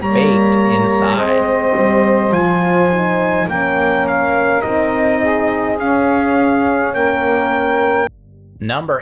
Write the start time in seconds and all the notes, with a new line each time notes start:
0.00 G3 A#3 C#5 A#5
1.15 G#3 C4 C5 D#5
1.76 G3
2.31 F3 F4 G#5
2.91 D#4
3.47 A#3 C#4 A#4 G5
4.07 F5
4.62 C4 D#4 D#5
5.20 G#4
5.77 C#4 F5
6.94 A#3 A#4 G5